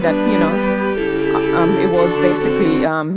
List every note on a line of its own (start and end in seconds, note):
0.00 0.97 G3
0.00 0.96 B3
0.00 0.50 D4
0.00 0.95 B4
0.50 1.93 G4
0.95 1.92 C#3
0.95 1.91 E4
0.95 2.86 A4
1.92 2.87 D3
1.92 2.39 D4
1.92 2.87 F#4
2.39 2.87 C4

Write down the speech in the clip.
that, you know, um, it was basically, um,